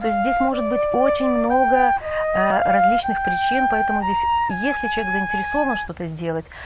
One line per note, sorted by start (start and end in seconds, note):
0.00 0.50 F5
0.51 1.49 D5
1.49 1.99 G5
2.00 2.50 D#5
2.50 3.00 F5
3.01 4.01 G5
4.01 4.49 A#5
4.49 5.87 G#5